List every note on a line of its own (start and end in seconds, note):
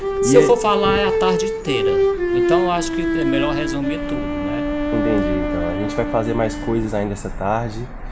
0.00 0.53 G4
0.53 1.62 A4
1.65 2.17 G4
2.17 2.71 F4
2.75 3.81 E4
3.81 7.08 D4